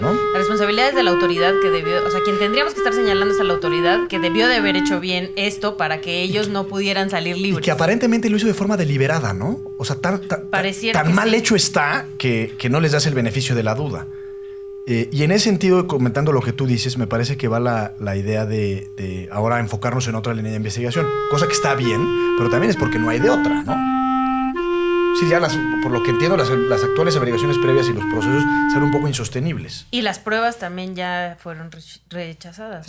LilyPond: \new Staff \with { instrumentName = "clarinet" } { \time 4/4 \tempo 4 = 66 gis'4 f'8 g'8 gis'4 g'4 | f'8 e'8 d'8 g'2~ g'8~ | g'1~ | g'1~ |
g'1~ | g'2. gis'4 | f'4 dis'8 d'8 c'4 f'4 | dis'8 f'8 g'4 f'8. dis'16 d'4 | }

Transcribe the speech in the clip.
¿no? La responsabilidad es de la autoridad que debió, o sea, quien tendríamos que estar señalando es a la autoridad que debió de haber hecho bien esto para que ellos no pudieran salir Y libres. que aparentemente lo hizo de forma deliberada, ¿no? O sea, tan, tan, mal sí. hecho está que, que no les das el beneficio de la duda. Eh, y en ese sentido, comentando lo que tú dices, me parece que va la, la idea de, de ahora enfocarnos en otra línea de investigación, cosa que está bien, pero también es porque no hay de otra, ¿no? Sí, ya las, por lo que entiendo, las, las actuales averiguaciones previas y los procesos son un poco insostenibles. Y las pruebas también ya fueron rech- rechazadas.